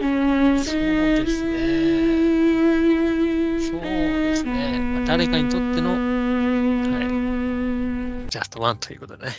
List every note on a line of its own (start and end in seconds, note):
0.00 0.64 C#4
0.66 1.24 D#4
1.24 3.80 E4
3.83 4.44 D#4
4.44 8.27 B3